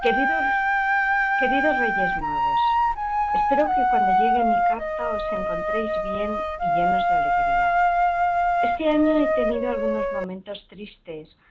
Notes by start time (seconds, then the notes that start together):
0.00 G5
2.20 A#5
2.95 G#5
3.66 F#5
4.38 F5
4.77 D#5
6.58 F5
8.78 D#5
9.52 C#5